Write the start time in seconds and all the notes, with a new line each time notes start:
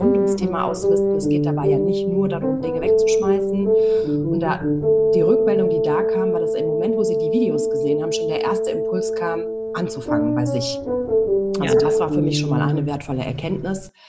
0.00 G3
0.40 F#3
0.82 G3
1.22 D3
1.62 G3
2.41 C4
2.61 B3
2.84 A3
3.23 G3
3.64 A3
4.03 D3
4.23 E3
4.43 F#3
4.61 D3
4.82 A3
10.07 D4
10.44 C#4
10.86 B3
11.08 A3
11.26 G3
11.67 A3
12.07 D3